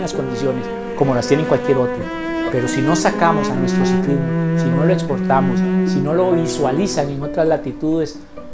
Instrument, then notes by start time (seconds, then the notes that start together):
cello
0.00 A#3
1.01 B3
2.02 E4
2.53 D#4
3.02 G#3
3.53 F#3
4.06 E3
5.10 F#3
6.09 B2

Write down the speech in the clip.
las condiciones, como las tienen cualquier otro. Pero si no sacamos a nuestro ciclismo, si no lo exportamos, si no lo visualizan en otras latitudes,